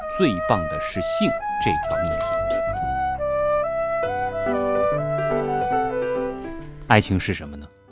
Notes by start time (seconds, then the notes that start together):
0.00 D#5
0.94 E5
1.39 G#5
1.83 E5
2.72 F#5
3.18 D5
3.63 E5
4.07 F#5
4.31 E5
4.53 D5
4.97 E5
5.45 F#5
5.90 B4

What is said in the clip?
最棒的是性这条命题。爱情是什么呢？